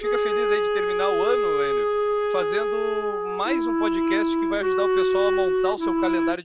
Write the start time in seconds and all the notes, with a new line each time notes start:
0.00 G#4
3.45 E4
4.59 F#4
5.76 E4